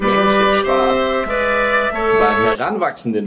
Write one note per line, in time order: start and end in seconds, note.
0.00 0.64 G3
0.00 1.27 G4
0.00 0.63 B4
0.00 0.64 D5
0.63 1.25 C4
0.63 1.27 C5
0.63 2.55 E5
1.25 1.89 G#3
1.25 1.91 B4
1.25 1.93 D5
1.92 2.55 A3
1.92 2.55 A4
1.92 2.55 C#5